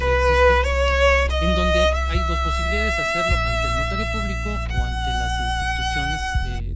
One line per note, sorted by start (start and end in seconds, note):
0.00 0.63 B4
0.63 1.28 C#5
1.30 1.94 D#5
1.94 4.68 E5
4.69 6.60 F#5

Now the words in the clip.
ya existe en donde hay dos posibilidades, hacerlo ante el notario público o ante las instituciones eh,